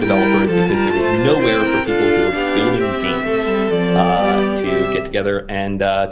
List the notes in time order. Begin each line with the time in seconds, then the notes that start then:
0.00 G3 E4 A#4 G5
0.46 F3 F4 A4 A5
0.69 G3 A#4
0.90 A3 C5
1.16 A#3
1.37 C4 E4 G5
1.63 A#4
1.86 D4 F4 A4 F5
2.30 B3 D4 G4
2.79 C4 E5
3.03 B3
3.23 A3 A4
3.46 G3
3.70 F3 D5
4.14 G3 B3 G4
4.62 C3 G3 E5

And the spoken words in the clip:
developers because there was nowhere for people who were building games uh, to get together and uh,